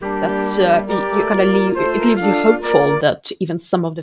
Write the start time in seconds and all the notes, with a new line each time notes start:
0.01 G3 A#3 D4 G4
0.86 G4 A#4 D5
1.09 A3
1.29 A#3 F4
1.74 A3 C5
1.96 A#4
2.16 D4 A4 F5
2.59 A#3 A#4 D5